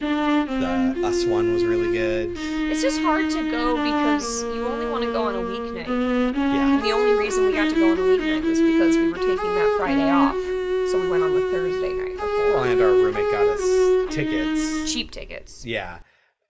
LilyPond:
\new Staff \with { instrumentName = "viola" } { \time 4/4 \tempo 4 = 128 d'4 c'4 f'2~ | f'4 dis'2. | d'4 ais2.~ | ais8 b4 cis'4 gis'4 fis'8 |
dis'8 e'8 fis'8 dis'8 e'4. fis'8 | gis'4 cis'4 fis'2~ | fis'2 gis'4 fis'4 | gis'4 fis'4 dis'2 | }